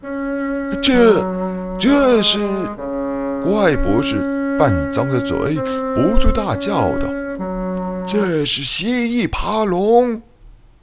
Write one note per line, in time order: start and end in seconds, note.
0.02 0.92 C#4
0.92 1.85 F#3
1.85 2.76 G#3
2.76 3.68 C#3
3.69 5.53 C#4
5.54 6.47 C4
6.47 7.38 C#4
7.38 8.30 F#3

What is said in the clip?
这，这是怪博士半张着嘴，不住大叫道：“这是蜥蜴爬龙！”